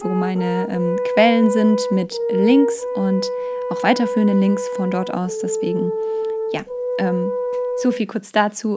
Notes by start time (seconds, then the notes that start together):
0.00 G#4
0.35 A#4
0.70 B4
2.10 A#4
2.78 B4
5.25 A4
6.67 B4